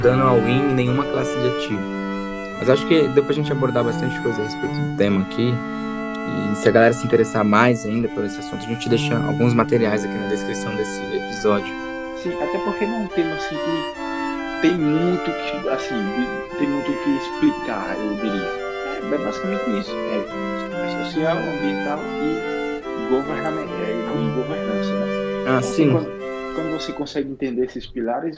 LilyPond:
<<
  \new Staff \with { instrumentName = "violin" } { \time 4/4 \tempo 4 = 71 g'4 d''4 e''2 | fis''2 e''2~ | e''4. fis''2 g''8~ | g''2~ g''8 a''4 g''8 |
ais''8 a''8 g''8 f''4 g''4 a''8~ | a''4. g''8 f''8 e''4 d''8 | e''8 f''8 g''4 f''4 e''4 | d''2. e''4 | }
  \new Staff \with { instrumentName = "violin" } { \time 4/4 d'4 a'4 b'4 a'4~ | a'1~ | a'2.~ a'8 b'8~ | b'4. c''2 d''8~ |
d''8 e''4 d''4. c''4~ | c''8 d''2 c''4 b'8 | c''4 b'4 a'4 g'8 c''8~ | c''4 b'2 c''4 | }
  \new Staff \with { instrumentName = "clarinet" } { \time 4/4 b4 d'2 cis'4 | d'2 cis'2~ | cis'4. d'2~ d'8~ | d'4. e'4 f'4 g'8 |
f'8 e'4 a'4 g'4 f'8~ | f'4 e'8 g'2 f'8 | e'8 d'8 e'8 d'8 c'8 d'8 e'8 f'16 g'16 | a'4 g'2. | }
  \new Staff \with { instrumentName = "double bass" } { \time 4/4 g4 fis4 g4 a4 | d8 e8 fis8 d8 a2~ | a4. d'4 d4 g8~ | g4. c'4 f'4 e'8 |
d'8 cis'4 d'4 e'4 f'8 | e'8 d'8 c'8 b4 c'8 b8 a8 | g8 f8 e8 g8 a8 b8 c'8 a8 | f8 d8 g2 c'4 | }
>>